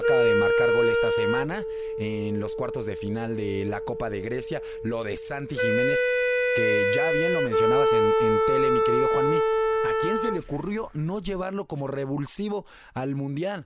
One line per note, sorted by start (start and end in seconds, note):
0.00 1.45 A#4
1.45 5.56 A4
5.56 7.49 B4
7.50 10.40 A4